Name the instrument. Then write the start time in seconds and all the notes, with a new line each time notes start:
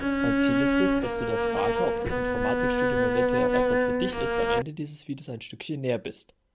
cello
0.00 C#4
1.02 A#3
2.09 B3
4.12 A#3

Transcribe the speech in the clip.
Mein Ziel ist es, dass du der Frage, ob das Informatikstudium eventuell auch etwas für dich ist, am Ende dieses Videos ein Stückchen näher bist.